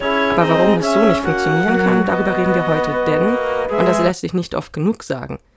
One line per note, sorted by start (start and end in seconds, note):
0.00 0.38 C#4
0.00 0.41 E4
0.00 1.23 G#4
0.00 0.39 C#5
0.38 0.79 C4
0.38 0.80 D#4
0.38 0.80 D#5
0.80 1.62 C#4
0.80 1.22 C#4
0.80 1.23 E5
1.23 1.65 A#3
1.23 1.65 F#4
1.23 2.05 F#5
1.65 2.07 F#3
1.65 3.69 F#4
1.65 2.07 A#4
2.07 3.28 B3
2.07 4.11 B4
2.07 3.71 D#5
3.28 3.69 A#3
3.69 4.10 G#3
3.69 4.10 G#4
3.69 4.11 E5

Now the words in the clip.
Aber warum das so nicht funktionieren kann, darüber reden wir heute, denn, und das lässt sich nicht oft genug sagen,